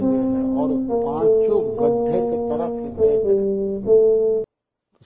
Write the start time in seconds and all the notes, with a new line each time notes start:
0.00 C4
0.89 A#3
1.19 A3
1.77 A#3
2.97 A3
3.23 G3
3.85 A3